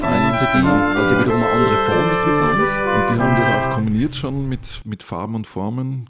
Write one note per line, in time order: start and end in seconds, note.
0.00 0.64 C#4
0.00 0.62 E4
0.00 0.64 E5
0.00 0.32 A5
0.32 0.64 G5
0.62 1.26 D4
0.62 0.94 F4
0.62 0.95 A4
0.62 1.26 F5
0.94 1.26 G4
0.94 1.27 B4
1.26 1.56 A3
1.26 2.55 A4
1.26 2.55 C5
1.26 1.89 E5
1.56 1.88 G3
1.90 2.22 F3
1.90 3.16 D5
2.22 2.54 D3
2.55 3.17 G3
2.55 2.85 G4
2.55 3.18 B4
2.85 3.16 F4
3.16 3.81 C3
3.16 3.79 E4
3.16 3.81 G4
3.16 3.82 C5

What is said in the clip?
Diamonds nennen sie die, genau, was genau. ja wiederum eine andere Form ist wie bei uns. Und die haben das auch kombiniert schon mit, mit Farben und Formen.